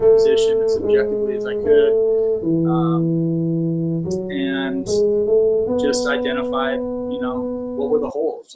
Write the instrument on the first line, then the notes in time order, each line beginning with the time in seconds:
tuba
0.00 A3
0.82 G#3
1.64 A3
2.42 E3
4.04 F#3
4.86 G#3
5.26 A3
5.66 B3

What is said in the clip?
the position as objectively as I could, um, and just identified, you know, what were the holes.